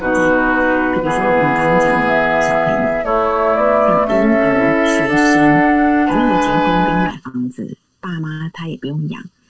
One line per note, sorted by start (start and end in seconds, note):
0.00 1.02 B2
0.00 1.00 D#4
0.00 1.02 F#4
0.00 2.03 B4
1.00 3.03 E3
1.00 3.04 B3
1.00 3.04 G#4
2.06 3.04 E5
3.03 3.54 A3
3.03 4.56 A3
3.03 4.06 E4
3.03 3.55 C#5
3.55 4.07 B3
3.55 4.06 D5
4.07 5.06 C#4
4.07 6.07 A4
4.07 5.08 E5
4.56 5.07 E4
5.06 6.08 D4
5.06 7.11 D4
5.06 6.10 F#5
6.07 7.11 G#3
6.07 7.08 B4
6.07 7.11 G#5